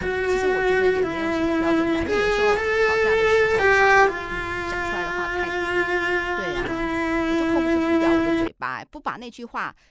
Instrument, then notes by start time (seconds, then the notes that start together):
cello
0.01 F#4
1.03 E4
2.06 G#4
2.56 A4
3.58 G4
4.08 F4
6.67 E4